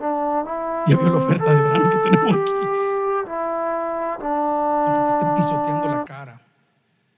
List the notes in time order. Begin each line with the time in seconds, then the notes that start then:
0.00 D4
0.44 E4
0.91 C4
1.39 A4
2.31 G4
3.25 E4
4.19 D4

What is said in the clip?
Ya vio la oferta de verano que tenemos aquí. Aunque te estén pisoteando la cara